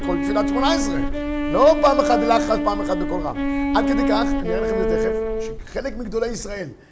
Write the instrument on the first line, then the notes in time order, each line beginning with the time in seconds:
viola
0.00 C#4
1.12 D4
3.33 C#4
4.43 A3